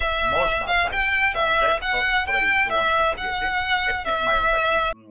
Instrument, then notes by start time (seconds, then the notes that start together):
violin
0.00 E5
0.66 F5
0.92 G5
1.34 E5
1.81 F#5
2.26 G5
2.69 E5
3.17 F#5
4.04 E5